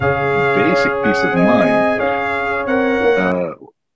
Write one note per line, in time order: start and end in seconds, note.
0.00 0.66 C#3
0.00 2.68 G#4
0.00 1.32 C#5
0.00 0.98 F5
0.68 1.31 C#4
1.02 1.35 F#5
1.31 1.98 C4
1.31 1.98 D#5
1.31 1.99 G#5
1.98 2.66 C#4
1.98 3.31 C#5
1.98 2.66 F5
2.66 2.99 C4
2.66 3.32 A#4
2.66 3.32 F#5
3.02 3.32 A#3